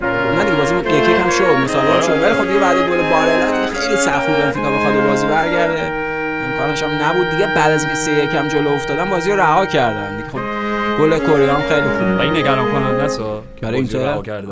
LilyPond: <<
  \new Staff \with { instrumentName = "oboe" } { \time 4/4 \tempo 4 = 145 ais'2 c''4 cis''4 | dis''4 f''4 dis''4 gis''4~ | gis''8 fis''8 f''4 g''4 gis''4 | f''2 g''2~ |
g''1~ | g''1~ | g''4 dis''2 f''4~ | f''4 dis''2. | }
  \new Staff \with { instrumentName = "trumpet" } { \time 4/4 f'2 c''4. ais'8 | gis'1~ | gis'2 ais'4 c''4~ | c''4 ais'2.~ |
ais'1~ | ais'1~ | ais'4 c''2 gis'4 | ais'2 gis'2 | }
  \new Staff \with { instrumentName = "horn" } { \time 4/4 cis'2 f'2 | dis'4 cis'2 dis'4~ | dis'4 cis'2 dis'4~ | dis'4 d'4 dis'2~ |
dis'1~ | dis'1~ | dis'2. cis'4~ | cis'2 c'8 ais8 c'4 | }
  \new Staff \with { instrumentName = "cello" } { \time 4/4 ais,4 ais4 a4 ais4 | c'4 cis'2 c'4~ | c'4 cis'4 ais4 gis4~ | gis4 ais4 dis2~ |
dis1~ | dis1~ | dis4 gis2 cis'8 c'8 | ais8 gis8 fis8 dis8 gis2 | }
>>